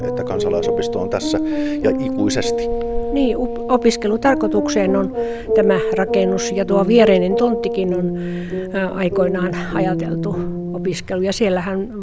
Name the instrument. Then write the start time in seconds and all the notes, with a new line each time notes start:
tuba
0.00 B3
0.31 G#3
0.61 A#3
1.21 D#4
1.50 D4
1.82 C4
2.41 A#3
4.23 D#4
4.55 D4
4.86 C4
5.13 A#3
5.47 A3
6.06 A#3
6.67 F3
6.95 A3
7.29 A#3
7.87 F3
8.49 F#3
9.10 G3
9.36 F3
9.71 E3
10.32 F3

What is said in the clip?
että kansalaisopisto on tässä ja ikuisesti. Niin, opiskelutarkoitukseen on tämä rakennus ja tuo viereinen tonttikin on aikoinaan ajateltu opiskelu. Ja siellähän